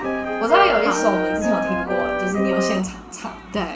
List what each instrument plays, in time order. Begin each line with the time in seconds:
0.00 tuba C4, trombone G4, horn D#5, trumpet G#5
0.25 trombone G#4, trumpet G5
0.47 tuba A#3, trombone A#4, horn D5, trumpet F5
0.94 tuba D#4, horn D#5, trumpet G5
1.41 tuba C4, trombone D#4, trumpet G#5
1.65 trombone F4
1.86 tuba B3, trombone G4, horn D5, trumpet G5
2.34 tuba C4, horn C5, trumpet D#5